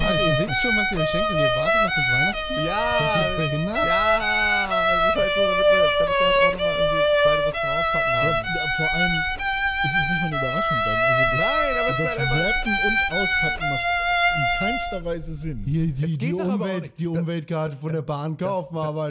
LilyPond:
\new Staff \with { instrumentName = "violin" } { \time 4/4 \tempo 4 = 128 dis''4 fis''4 dis''4. e''8 | fis''4 dis''2. | e''4 fis''4 e''4 d''4~ | d''4 cis''4 d''2 |
e''2 fis''2 | g''2 e''2~ | e''2 fis''4 g''4 | fis''4 f''2. | }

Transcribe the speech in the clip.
wartet, ihr wisst schon, was ihr euch schenkt und ihr wartet noch bis Weihnachten? Ja. Seid ihr behindert? Ja, es ist halt so, damit wir, damit wir halt auch nochmal irgendwie beide was zum Auspacken haben. ja, vor allem ist es nicht mal eine Überraschung dann. Also das, Nein, aber es das ist halt einfach- Rappen und Auspacken macht in keinster Weise Sinn. Hier, die, Es die, geht auch Umwelt, die Umweltkarte von der Bahn kaufen, das- aber